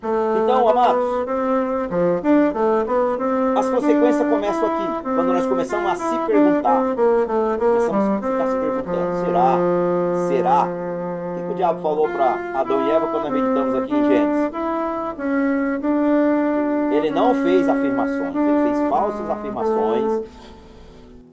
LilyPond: \new Staff \with { instrumentName = "bassoon" } { \time 4/4 \tempo 4 = 95 a4 b4 c'4 f8 d'8 | a8 b8 c'4 d'4 e'4 | c'4 f'8 e'8 d'8 c'8 ais8 a8 | ais8 g8 c'4 f2~ |
f2. f'4 | e'4 c'4 d'4 e'4 | cis'4 d'2 cis'4~ | cis'4 d'4 gis4 a4 | }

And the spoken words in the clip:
Então, amados, as consequências começam aqui, quando nós começamos a se perguntar: começamos a ficar se perguntando: será? Será? O que, que o diabo falou para Adão e Eva quando nós meditamos aqui em Gênesis? Ele não fez afirmações, ele fez falsas afirmações.